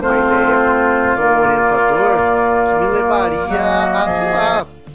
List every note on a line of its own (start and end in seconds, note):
0.00 1.15 A3
0.00 1.18 C4
0.00 3.48 F4
0.00 1.15 C5
1.15 3.47 A#3
1.15 4.60 A#3
1.15 3.46 D5
3.47 4.05 F#3
3.47 4.05 F#4
3.47 4.60 D#5
4.05 4.60 F3
4.05 4.60 G#4